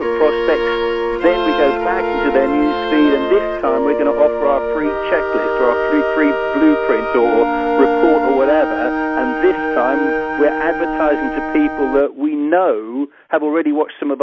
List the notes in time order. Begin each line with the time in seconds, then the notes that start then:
0.00 A#3 F4 A#4 C#5
1.19 A3 C5 F5
1.79 A#4
2.40 C5
3.00 D#5
3.62 A#3 A#4 D5
4.79 D#3 G4 D#5
7.19 A#3 D4 F5
8.39 D#4 G5
9.56 D#3
10.81 D#4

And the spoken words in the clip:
of prospects then we go back into their news feed, and this time we're going to offer our free checklist or our free blueprint or report or whatever. And this time we're advertising to people that we know have already watched some of